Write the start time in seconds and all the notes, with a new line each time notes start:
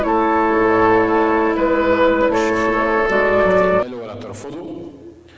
0.00 A3 E4 C#5
0.06 A4
1.55 G#3 B4
2.28 A3 A4 C#5
3.08 G#3 F#4 D5
3.44 F#3